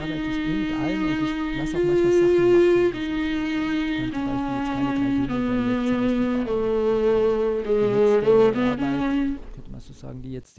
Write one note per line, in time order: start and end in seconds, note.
0.00 1.74 D#4
1.74 2.92 F4
2.93 4.10 D#4
4.12 5.28 C#4
5.28 6.46 B3
6.46 7.64 A3
7.64 8.23 G#3
8.23 8.52 A3
8.54 8.77 B3
8.77 9.36 C#4